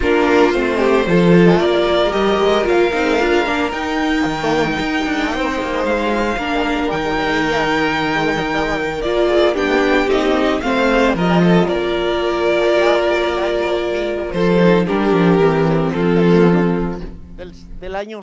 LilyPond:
<<
  \new Staff \with { instrumentName = "violin" } { \time 4/4 \tempo 4 = 113 ais'4 c''2 d''4 | dis''4 f''2 g''4~ | g''2. f''4~ | f''4 g''2.~ |
g''4 d''4 g''4 dis''4 | f''4 dis''4 d''2~ | d''2. c''4 | ais'2 a'2 | }
  \new Staff \with { instrumentName = "violin" } { \time 4/4 f'4. g'8 a'4 ais'4~ | ais'1~ | ais'2 c''2 | ais'1~ |
ais'4. gis'8 g'2 | c''4 ais'8 a'8 ais'2~ | ais'2. a'4 | g'2 f'2 | }
  \new Staff \with { instrumentName = "viola" } { \time 4/4 d'4 c'4 f'2 | g'4 f'8 dis'8 f'8 d'8 dis'4~ | dis'1 | d'4 dis'2.~ |
dis'4 f'4 d'4 dis'4 | c'4 f'2.~ | f'2.~ f'8 dis'8 | d'4 c'2. | }
  \new Staff \with { instrumentName = "cello" } { \time 4/4 ais4 a4 f4 ais4 | g8 gis8 ais8 c'8 d'8 ais8 dis'4 | dis4 dis'8 d'8 c'8 ais8 gis4 | ais4 dis2.~ |
dis4 ais4 b4 c'4 | a4 f4 ais2~ | ais2. f4 | g8 f8 e4 f2 | }
>>